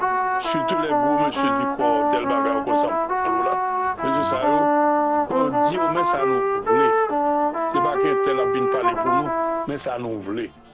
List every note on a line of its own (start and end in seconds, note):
0.00 0.44 F#4
0.44 0.88 E4
0.88 1.32 D4
1.35 1.78 C#4
1.78 2.22 D4
2.22 2.66 C#4
2.66 2.87 D4
2.87 3.09 E4
3.09 3.97 F#4
3.97 4.41 E4
4.41 5.29 D4
5.31 5.51 C4
5.51 5.73 D4
5.74 5.95 E4
5.95 6.17 F4
6.18 6.62 G4
6.66 7.09 A4
7.09 7.53 D4
7.53 7.73 E4
7.73 7.94 F4
7.94 8.82 G4
8.82 8.93 F4
8.95 9.05 E4
9.05 9.24 F4
9.24 9.69 E4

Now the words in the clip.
sütou le gwo mèche du kor, tel bagay yo konsan pou lò la, mèche sa yo, pou di yo mè sa nou vle. Se pa ken tel ap vin pale pou nou, mè sa nou vle.